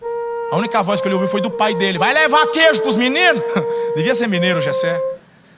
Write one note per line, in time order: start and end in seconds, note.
0.01 0.87 A#4
0.87 1.50 C5
1.50 1.93 A#4
1.95 2.16 A4
2.17 2.60 A#4
2.62 3.02 A4
3.02 4.30 A#4
4.30 5.16 C5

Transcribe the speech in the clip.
A única voz que ele ouviu foi do pai dele: vai levar queijo para os meninos? Devia ser mineiro, Gessé.